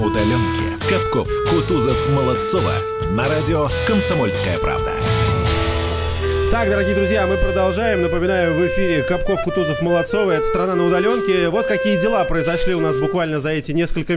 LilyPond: \new Staff \with { instrumentName = "clarinet" } { \time 4/4 \tempo 4 = 146 e'2 a'4 gis'4 | a'1~ | a'4 b'2 a'4~ | a'2. g'4 |
c''2. b'4 | c''2~ c''8 d''16 e''16 d''4 | c''8 ais'8 a'4 g'2 | c''2 b'4 g'4 | }